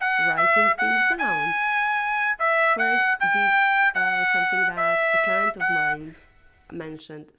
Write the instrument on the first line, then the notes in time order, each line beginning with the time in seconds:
trumpet
0.00 F#5
0.36 E5
0.77 F#5
1.18 G#5
2.39 E5
2.78 F#5
3.19 G5
3.94 F#5
4.76 E5
5.59 F#5